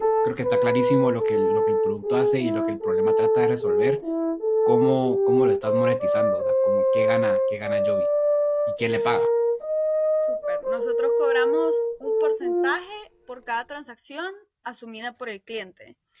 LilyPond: \new Staff \with { instrumentName = "horn" } { \time 4/4 \tempo 4 = 150 a'4 b'2 a'4~ | a'4 gis'4 e'4 a'4~ | a'4 gis'4 e'4 a'4~ | a'8 g'4. c''4 d''4 |
c''2. d''4~ | d''2 ais'2 | dis''2 d''8 c''8 ais'4~ | ais'2 a'4 f'4 | }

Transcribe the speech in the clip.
creo que está clarísimo lo que, lo que el producto hace y lo que el problema trata de resolver. ¿Cómo, cómo lo estás monetizando? O sea, como, ¿qué gana, qué gana Jovi? ¿Y quién le paga? Súper. Nosotros cobramos un porcentaje por cada transacción asumida por el cliente.